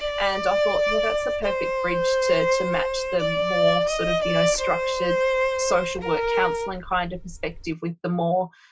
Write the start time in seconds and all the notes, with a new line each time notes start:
0.00 D5
1.43 C5
3.19 D5
3.88 D#5
4.21 D5
4.57 C5
6.01 A#4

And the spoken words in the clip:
And I thought, well, that's the perfect bridge to to match the more sort of, you know, structured social work counseling kind of perspective with the more